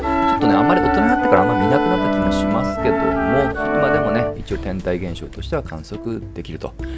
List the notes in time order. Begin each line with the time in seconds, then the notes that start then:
0.00 C#4 E4 E5 A5
0.37 D4 A4 F#5
0.81 C#4
1.17 B3 B4
1.58 A3
1.95 G3 E5
2.75 A3 C#4 A4
3.15 G4
3.54 D3 A3 F#4 D5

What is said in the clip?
ちょっとね、あんまり大人になってからあんま見なくなった気もしますけども、今でもね、一応天体現象としては観測できると。